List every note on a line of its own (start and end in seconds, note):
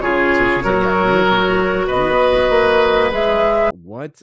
0.00 0.63 C#3
0.00 0.63 F4
0.00 0.63 G#4
0.00 1.86 C#5
0.63 1.87 F#3
0.63 3.11 F#4
0.63 1.86 A#4
1.86 2.49 B3
1.86 3.71 B4
1.86 3.11 D#5
2.49 3.11 A#3
3.11 3.71 G#3
3.11 3.71 G#4
3.11 3.71 E5